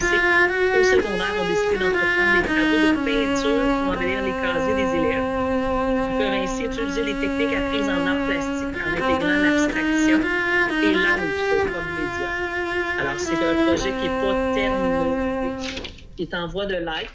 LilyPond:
\new Staff \with { instrumentName = "cello" } { \time 4/4 \tempo 4 = 122 f'4 fis'4 gis'4. fis'8 | f'4 dis'4 cis'2 | c'1~ | c'4.~ c'16 cis'2~ cis'16~ |
cis'4.~ cis'16 f'8 c'8 d'4 dis'16~ | dis'8. f'4 dis'8 f'8 g'4 f'16~ | f'2. e'4 | c'1 | }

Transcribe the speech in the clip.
cycle au secondaire ont décidé d'entreprendre des travaux de peinture pour embellir les casiers des élèves. Ils peuvent ainsi utiliser les techniques apprises en art plastique en intégrant l'abstraction et l'encre comme médium. Alors, c'est un projet qui n'est pas terminé, qui est en voie de l'être,